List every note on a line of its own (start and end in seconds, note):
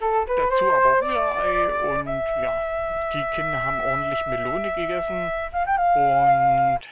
0.00 0.26 A4
0.26 0.50 B4
0.50 1.01 C5
1.01 2.03 D5
2.05 5.51 E5
5.52 5.65 F5
5.65 5.77 G5
5.77 6.79 F5